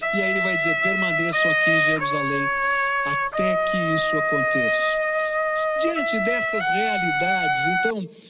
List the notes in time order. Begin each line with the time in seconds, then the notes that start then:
0.01 E5
1.32 D#5
1.99 C#5
3.32 D#5
5.94 E5
6.60 F#5